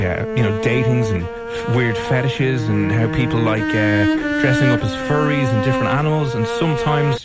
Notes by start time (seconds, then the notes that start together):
0.00 A3
1.19 A#3
2.38 D#3
3.57 D#4
4.21 D4
4.79 C4
5.99 A#3